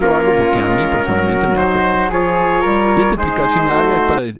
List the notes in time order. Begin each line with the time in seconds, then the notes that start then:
0.00 A#3 C#4 F4 A#4
0.52 G#3
1.04 F#3 F#4
1.57 D#4 C5
2.09 F3 F4 G#4 C#5
2.61 G3 A#4
3.15 G#3 D#4 G#4 C5
3.68 A3 F#4